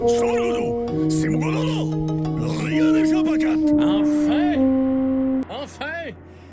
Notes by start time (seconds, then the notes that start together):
0.00 A#3
0.89 D#3
2.71 D#4
3.62 D4
4.53 C4